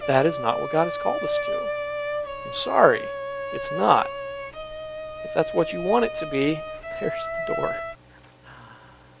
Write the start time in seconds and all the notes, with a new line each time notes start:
0.00 D5
2.26 C#5
4.53 D#5
6.82 E5